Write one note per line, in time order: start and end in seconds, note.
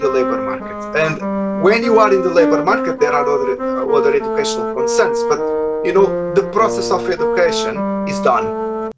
0.00 0.59 C4
0.59 1.18 G#3
1.19 1.78 G3
1.81 2.36 C4
2.36 2.66 D4
2.66 2.96 C4
2.97 3.56 B3
3.57 3.86 C4
3.86 4.16 A#3
4.19 4.75 A3
4.75 5.35 A#3
5.35 5.94 D#3
5.95 6.54 F3
6.54 7.13 A#2
7.17 7.43 A#3
7.43 7.73 A3
7.73 8.31 G3
8.31 8.91 A3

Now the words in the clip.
the labor market and when you are in the labor market, there are other, other educational concerns, but you know, the process of education is done.